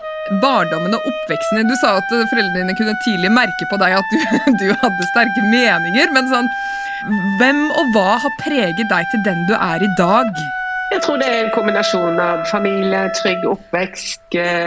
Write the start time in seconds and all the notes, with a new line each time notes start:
0.00 D#5
1.28 E5
1.62 F#5
1.93 G5
2.58 F#5
3.88 A5
4.51 G5
7.09 A5
8.38 G5
9.66 F#5
9.98 E5
10.32 F#5
10.95 E5